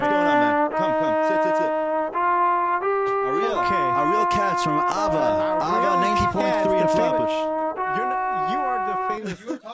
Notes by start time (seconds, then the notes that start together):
0.00 D4
0.71 D#4
2.13 F4
2.81 G4
3.55 F4
4.95 D#4
5.66 F4
6.34 D#4
7.76 F#4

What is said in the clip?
What's going on, man? Come, come, sit, sit, sit. Ariel, Okay. Ariel Katz from Ahava, Uh, Ahava Ariel ninety point Katz, in famous- Flatbush. You're not, you are the famous